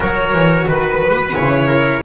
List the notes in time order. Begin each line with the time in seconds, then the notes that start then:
0.00 F#3 F#4 A#4 C#5
0.32 E3
0.67 D#3 B4
1.34 C#3 E4 C#5
1.66 A#4